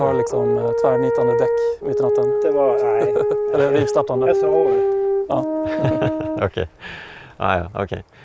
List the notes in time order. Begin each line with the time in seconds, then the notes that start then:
0.00 A#4
0.30 G#4
0.60 A#4
1.81 G#4
4.11 G4
5.28 D#4